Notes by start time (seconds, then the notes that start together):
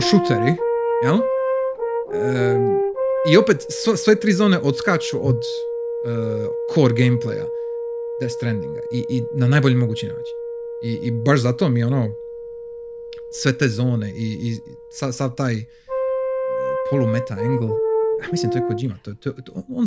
0.00 F4
0.57 A#4
1.16 C5
1.78 A#4
2.08 G#4
2.36 G4
2.94 C5
3.55 A#4
15.87 C5
17.36 A#4
17.66 A4
18.27 F4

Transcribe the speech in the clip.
šuteri, jel? Em, I opet sve, sve tri zone odskaču od core gameplaya Death Strandinga i, i na najbolji mogući način. I, I baš zato mi ono sve te zone i, i sav, sav taj e, polu meta angle, ja mislim to je Kojima, to, to, to, on